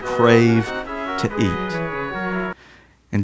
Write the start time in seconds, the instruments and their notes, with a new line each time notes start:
0.00 cello B3, trombone B3, trumpet F#4, oboe D#5
0.42 cello A#3, trombone C#4, oboe F#5
0.65 cello C4, trombone D#4
0.85 cello C#4, trombone E4, trumpet G#4, oboe E5
1.06 trombone F#4, trumpet A#4
1.28 cello G#3, trombone G#4, trumpet B4, oboe D#5
1.51 cello F#3
1.71 cello E3, oboe C#5
1.92 cello C#3
2.10 cello F#3, trombone F#4, trumpet A#4
2.32 trombone E4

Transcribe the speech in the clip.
crave to eat. And